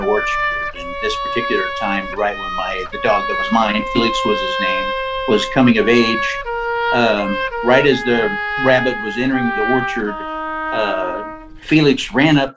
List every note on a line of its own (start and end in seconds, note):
0.00 0.71 D5
0.74 2.17 C#5
2.17 2.88 D#5
2.91 3.60 C#5
3.60 5.74 C5
5.75 6.44 C#5
6.44 7.16 A#4
7.17 7.51 C5
7.51 7.86 A#4
7.89 9.31 G#4
9.31 10.02 G4
10.05 11.48 D#4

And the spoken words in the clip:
orchard. And this particular time, right when my the dog that was mine, Felix was his name, was coming of age, um, right as the rabbit was entering the orchard, uh, Felix ran up